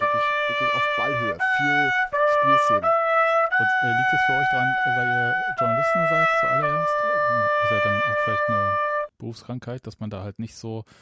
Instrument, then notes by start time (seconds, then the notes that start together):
trumpet
0.00 D5
1.39 F#5
2.12 D5
2.82 E5
3.50 F#5
5.57 E5
6.62 D5